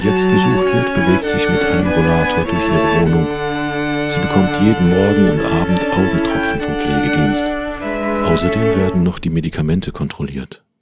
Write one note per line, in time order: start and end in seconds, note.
0.00 0.61 F#3
0.00 0.93 F#4
0.00 1.06 C#5
0.00 0.61 A5
0.62 1.23 C#4
0.62 1.22 G#5
0.94 1.22 E4
1.06 1.20 B4
1.20 2.45 D4
1.20 1.54 D4
1.20 1.81 A4
1.20 1.83 F#5
1.54 1.84 C#4
1.83 2.45 B3
1.83 2.43 B4
1.83 2.46 G#5
2.43 3.07 A3
2.43 3.06 E4
2.43 3.04 C#5
2.43 3.05 A5
3.05 4.91 D3
3.05 5.35 D4
3.05 7.79 A4
3.05 5.35 F#5
4.91 5.35 D4
5.35 6.58 C#4
5.35 5.66 E4
5.35 6.27 A5
5.68 5.96 D4
5.96 6.57 E4
6.28 6.59 G5
6.58 7.80 D4
6.58 8.43 D4
6.58 7.80 F#5
7.79 8.41 G#3
7.79 8.41 B4
7.79 9.03 E5
8.41 9.02 A3
8.41 9.04 C#4
8.41 9.03 A4